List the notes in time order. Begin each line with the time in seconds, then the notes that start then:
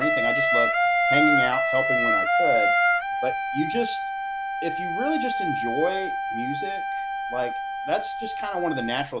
0.00 E5
0.73 F5
1.51 E5
2.25 F5
3.00 G5